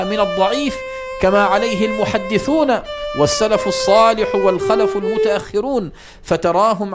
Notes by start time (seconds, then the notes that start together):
0.00 D5
0.65 C5
2.85 D5
3.50 C5
4.16 B4
4.58 G4
5.01 A4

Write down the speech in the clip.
من الضعيف كما عليه المحدثون والسلف الصالح والخلف المتأخرون فتراهم